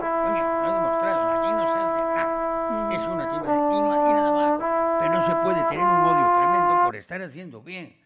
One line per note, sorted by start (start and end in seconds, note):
0.00 3.45 E4
3.45 4.59 D4
4.59 5.74 E4
5.75 6.90 F4